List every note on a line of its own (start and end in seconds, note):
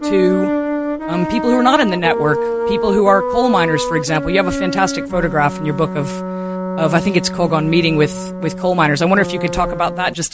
0.00 0.98 D4
0.98 2.00 D#4
2.02 3.02 A#3
3.02 4.04 B3
4.06 5.08 C#4
5.08 9.13 F#3
9.13 10.14 F3